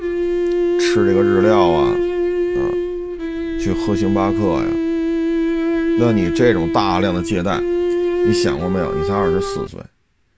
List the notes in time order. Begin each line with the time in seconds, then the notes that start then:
0.00 F4
3.19 E4
7.50 F4
8.59 G4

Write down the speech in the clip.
吃这个日料啊，啊，去喝星巴克呀，那你这种大量的借贷，你想过没有？你才二十四岁，